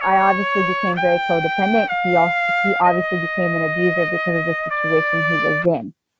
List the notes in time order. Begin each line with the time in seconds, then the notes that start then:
0.00 C#5
0.96 G5
1.88 F5
2.83 D#5
4.70 D5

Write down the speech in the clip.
I obviously became very codependent. He also he obviously became an abuser because of the situation he was in.